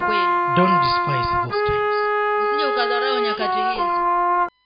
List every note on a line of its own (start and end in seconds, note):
0.00 1.49 F4
1.50 3.38 G#4
3.38 3.76 F#4
3.77 4.49 F4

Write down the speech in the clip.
kweli. Don't despise those times. Usije ukadharau nyakati hizo.